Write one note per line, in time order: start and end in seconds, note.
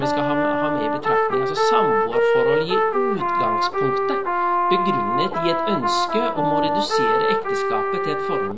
0.00 1.03 D4
1.04 1.30 A4
1.30 1.56 G4
1.56 2.09 A4
2.12 2.65 A#4
2.69 2.92 A4
2.92 3.19 G4
3.19 3.72 F4
3.73 4.25 G4
4.25 5.31 F4
5.33 5.82 E4
5.82 6.09 F4
6.09 6.35 E4
6.35 6.88 D4
6.89 7.42 A4
7.44 8.50 G4